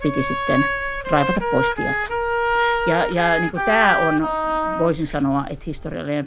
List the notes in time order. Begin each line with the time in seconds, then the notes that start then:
0.00 C#5
1.04 C5
1.40 A#4
1.76 G#4
2.09 A#4
3.15 G#4
3.55 G4
4.20 D#4